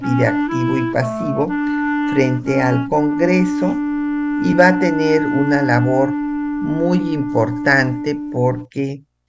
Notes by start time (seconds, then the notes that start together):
0.01 C#4
0.24 D4
0.47 E4
0.98 A3
1.46 D4
2.42 C#4
2.89 D4